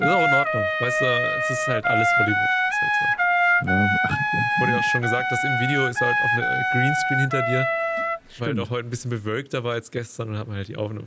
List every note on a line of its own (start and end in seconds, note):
0.00 0.45 F5
0.45 1.82 D#5
1.83 2.27 F5
2.27 2.70 F#5
2.70 3.16 G#5
3.17 3.63 F5
3.66 4.10 F#5
4.10 5.01 G#5
5.02 5.93 F#5
5.94 6.40 G#5
6.40 7.29 F#5
7.29 8.21 E5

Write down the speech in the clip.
Ist auch in Ordnung. Weißt du, es ist halt alles Hollywood. Ist halt so. Ja, ach, ja. Wurde ja auch schon gesagt, dass im Video ist halt auf eine Greenscreen hinter dir. Stimmt. Weil auch heute ein bisschen bewölkter war als gestern und hat man halt die Aufnahme